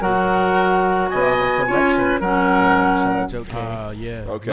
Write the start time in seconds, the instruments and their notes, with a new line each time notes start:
0.00 bassoon F#3, clarinet F#4, oboe A#4, flute F#5
1.09 bassoon B3, oboe D#5, flute G#5
1.66 bassoon C#4, clarinet F4, oboe C#5
1.97 oboe B4
2.20 bassoon F#3, clarinet C#4, oboe A#4, flute F#5